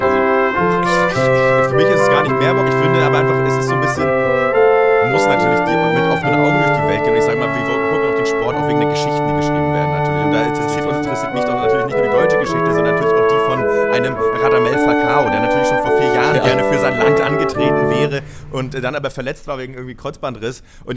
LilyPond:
<<
  \new Staff \with { instrumentName = "trumpet" } { \time 4/4 \tempo 4 = 106 c''4. d''8 e''4 d''4 | c''2~ c''8 d''8 e''4 | f''2 g''4 f''4 | e''2. fis''4~ |
fis''1~ | fis''4 e''8 d''8 cis''8 d''8 cis''4 | b'4 cis''4 fis''4 g''4 | fis''4 e''2 d''4 | }
  \new Staff \with { instrumentName = "horn" } { \time 4/4 g'4 a'8 b'8 c''4 b'4 | g'2. c''4~ | c''4 b'8 a'8 ais'4 a'8 gis'8 | a'1~ |
a'1 | d''8 cis''8 b'8 a'8 gis'4 a'4 | b'4 a'2 b'4 | fis'4 b'4 a'8 g'8 fis'4 | }
  \new Staff \with { instrumentName = "trombone" } { \time 4/4 e'4 f'4 g'4. f'8 | e'2~ e'8 f'8 g'4 | a'4 d'4. cis'8 d'4~ | d'4 cis'2 d'4~ |
d'2.~ d'8 e'8 | fis'4 b4 e'2~ | e'2 d'2~ | d'2 cis'4 a4 | }
  \new Staff \with { instrumentName = "tuba" } { \time 4/4 c'4 f4 c4 g4 | c2. c'8 b8 | a4 g8 f8 e4 d4 | a2. d4~ |
d2 d'4. cis'8 | b8 a8 gis8 fis8 e4 a4 | gis4 a4 d'8 cis'8 b4 | a4 g4 a4 d4 | }
>>